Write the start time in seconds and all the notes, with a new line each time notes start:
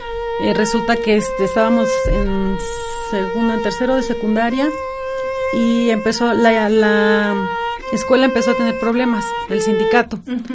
0.00 A#4
1.17 C5
2.25 A#4
4.48 C5
6.13 A#4
6.69 A4
7.23 A#4
7.81 C5
8.92 A#4
9.48 A4